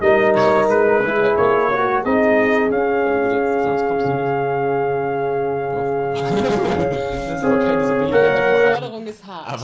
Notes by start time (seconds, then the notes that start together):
0.00 G3 D#4 A#4 D#5
0.34 C#5
0.68 G#3 B4
1.02 E4 G#4
1.36 A#3 C#5
1.71 F#4
2.01 C4 D#4 G#4 D#5
2.70 C#4 F5
4.04 C#3
6.74 C#4
7.41 C4 G#4 C#5
8.11 A#3 A#4 F#5